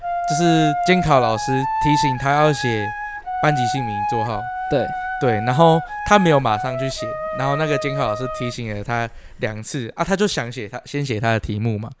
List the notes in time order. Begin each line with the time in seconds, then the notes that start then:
0.00 F5
1.05 F#5
1.33 G#5
1.60 A5
2.14 G#5
3.24 F#5
3.75 G#5
4.30 F#5
5.87 G#5
6.45 F#5
6.66 E5
6.96 D#5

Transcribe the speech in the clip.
就是监考老师提醒他要写班级姓名、座号。对对，然后他没有马上去写，然后那个监考老师提醒了他两次啊，他就想写他先写他的题目嘛。